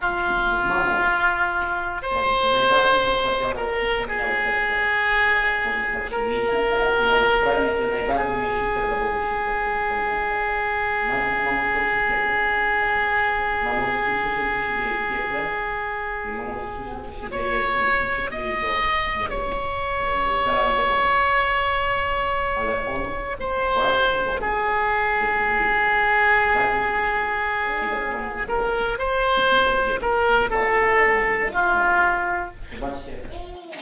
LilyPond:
\new Staff \with { instrumentName = "oboe" } { \time 4/4 \tempo 4 = 59 f'2 c''4. ais'8 | gis'2 ais'2 | gis'1~ | gis'1~ |
gis'4 cis''4 dis''4 cis''4~ | cis''2. c''4 | gis'1 | ais'8 c''4 ais'8 a'4 f'4 | }